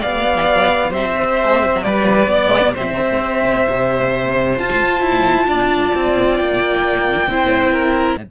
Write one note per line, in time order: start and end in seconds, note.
0.00 0.92 B3
0.00 4.56 G4
0.00 0.89 D5
0.00 0.92 F5
0.89 1.83 C4
0.89 1.80 C5
0.89 1.83 E5
1.83 2.27 G3
1.83 2.30 B4
1.83 2.73 D5
2.27 2.72 B3
2.27 2.73 D5
2.73 3.67 C4
2.73 5.46 C5
2.73 4.57 E5
3.69 4.59 C3
4.56 7.28 F4
4.56 5.00 F4
4.56 6.36 A5
5.00 5.46 E4
5.46 5.92 D4
5.46 7.29 D5
5.94 6.39 C4
6.36 7.27 A#3
6.36 8.17 G5
7.27 8.17 C4
7.27 8.17 E4
7.27 7.72 C5
7.72 8.17 A#4